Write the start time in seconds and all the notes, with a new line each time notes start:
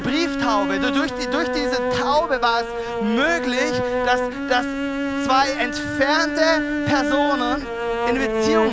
0.00 C#4
1.07 B3
2.17 A#3
3.25 B3
4.32 C#4
5.42 D4
7.61 A#3
8.16 A3